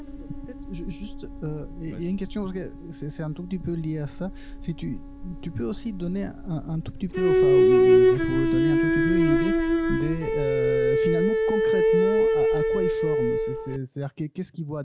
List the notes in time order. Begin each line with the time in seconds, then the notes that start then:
0.00 C#4
7.14 F#4
8.17 E4
10.21 A4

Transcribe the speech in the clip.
peut-être juste, euh, il y a une question parce que c'est un tout petit peu lié à ça. Si tu tu peux aussi donner un, tout petit peu, enfin, ou vous pouvez donner un tout petit peu une idée des euh, finalement concrètement à, quoi ils forment. C'est-à-dire qu'est-ce qu'ils voient?